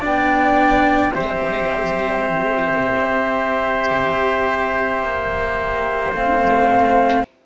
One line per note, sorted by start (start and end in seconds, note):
0.00 1.14 B3
0.00 1.12 D4
0.00 1.11 D5
0.00 1.12 G5
1.12 5.03 C4
1.12 6.13 G4
1.12 7.24 C5
1.12 6.12 E5
5.03 6.12 A#3
6.12 7.23 A3
6.12 7.24 C4
6.12 7.24 F5